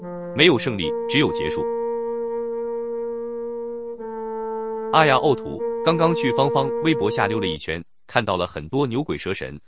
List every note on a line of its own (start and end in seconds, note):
0.00 0.80 F3
0.80 3.97 A#3
3.97 5.56 A3
5.56 7.56 A#3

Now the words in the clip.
没有胜利，只有结束。阿呀呕吐！刚刚去芳芳微博下溜了一圈，看到了很多牛鬼蛇神。